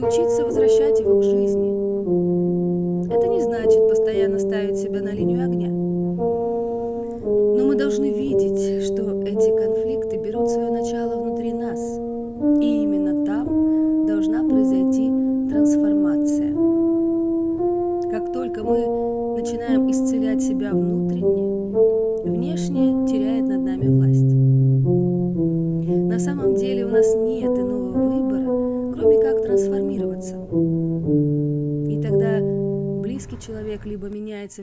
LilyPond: \new Staff \with { instrumentName = "tuba" } { \time 4/4 \tempo 4 = 58 ais8 a8 g4 f4 ais8 a8 | g4 f4 ais4 gis4 | g4 a4 ais2 | d'4 dis'4 c'4 d'4 |
e'4 f'4 ais4 c'4 | f8 g8 a8 f8 c'4 c4 | f8 e8 f8 g8 a8 b8 c'8 b8 | a8 g8 fis8 e8 d4 g4 | }